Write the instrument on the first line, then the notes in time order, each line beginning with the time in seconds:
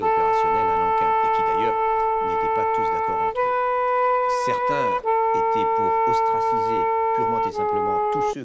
saxophone
0.00 A4
3.34 B4
5.03 A4
7.51 G#4